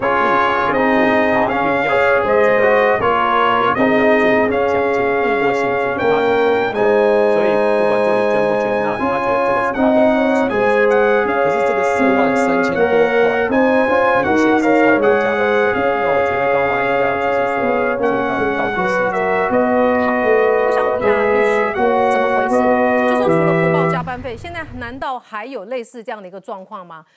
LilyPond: <<
  \new Staff \with { instrumentName = "trumpet" } { \time 4/4 \tempo 4 = 80 cis''4 dis''4 f''4 dis''4 | cis''4 dis''4 f''2 | g''4 gis''2.~ | gis''4 fis''4 gis''8 fis''8 f''4~ |
f''4 fis''4 gis''4 fis''8 f''8 | fis''4 f''2. | fis''4. e''8 dis''2 | e''4 fis''4 dis''4 e''4 | }
  \new Staff \with { instrumentName = "horn" } { \time 4/4 gis'2~ gis'8 cis''8 c''4 | ais'4 gis'2. | ais'4 c''2. | cis''4 dis''8 cis''8 c''4 cis''4~ |
cis''2 c''4 ais'8 cis''8~ | cis''8 c''8 cis''2.~ | cis''4 b'8 ais'8 b'2~ | b'4 cis''4 b'2 | }
  \new Staff \with { instrumentName = "trombone" } { \time 4/4 f'4 dis'4 cis'8 gis'4 fis'8 | f'4 dis'4 cis'2~ | cis'4 dis'2. | f'4 dis'4 gis'2~ |
gis'4 ais'4 dis'8 f'8 fis'8 ais'8 | gis'1 | cis'4 fis'2. | gis'4 fis'2 g'4 | }
  \new Staff \with { instrumentName = "tuba" } { \time 4/4 cis'4 c'4 cis'4 gis4 | ais4 c'4 cis'2 | ais4 gis2. | cis'4 c'4 gis4 cis'4 |
c'4 ais4 c'8 cis'8 dis'4 | gis4 cis'2~ cis'8 b8 | ais8 gis8 fis4 b4 a4 | gis4 ais4 b4 e4 | }
>>